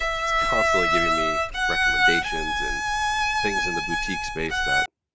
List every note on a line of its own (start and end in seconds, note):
0.00 1.49 E5
1.53 2.23 F#5
2.23 4.48 G#5
4.50 4.86 F#5